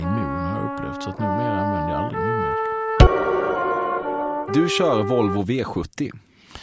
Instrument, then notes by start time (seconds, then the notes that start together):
trombone
0.00 C#4
1.18 D4
2.12 A4
3.06 G4
3.55 F4
4.02 D4
4.47 G4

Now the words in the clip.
immun har jag upplevt. Så att numera använder jag aldrig myggmedel. Du kör Volvo V70.